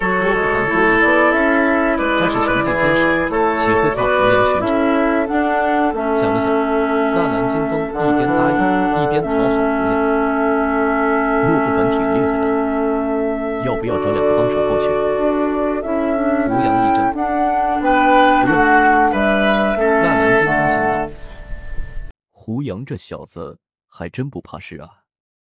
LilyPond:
<<
  \new Staff \with { instrumentName = "flute" } { \time 4/4 \tempo 4 = 91 cis''4. d''8 e''4 d''4~ | d''4 cis''4 d''4 e''4 | fis''4 e''2. | fis''2 e''2~ |
e''1~ | e''4 d''2. | e''4 g''4 fis''4 g''4 | fis''4 e''2 fis''4 | }
  \new Staff \with { instrumentName = "oboe" } { \time 4/4 a'2. b'8 a'16 b'16 | gis'4 a'4 b'4 a'4~ | a'1~ | a'1~ |
a'1~ | a'1~ | a'2. b'4 | fis'4 b'4 a'2 | }
  \new Staff \with { instrumentName = "clarinet" } { \time 4/4 fis'4 e'2.~ | e'2 fis'4 e'4 | d'4 cis'2. | d'2 cis'2~ |
cis'1~ | cis'4 fis'2. | e'8 d'8 e'4 d'2~ | d'2 cis'4 a4 | }
  \new Staff \with { instrumentName = "bassoon" } { \time 4/4 fis8 gis8 a8 b8 cis'4 gis4 | e4 a4 b4 cis'4 | d'4 a2. | d8 e8 fis8 d8 a2~ |
a1~ | a4 d2 d'4 | cis'2 d'4 b4 | a4 g4 a4 d4 | }
>>